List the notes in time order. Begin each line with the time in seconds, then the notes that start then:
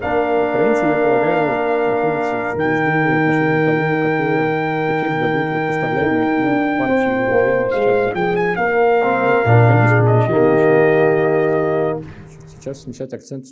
0.00 A#3 D4 A#4 F5
2.54 D#3 D#4 G5
6.01 D#4
6.42 D4
6.84 C4 C5
7.30 A#3
7.70 G#3 F5
8.13 F3 G#4 G5
8.36 G#5
8.56 A#3 A#4 F5
9.02 C4
9.45 A#2 D4
9.87 G#4
10.06 D#5
10.26 D#3 A#3 G4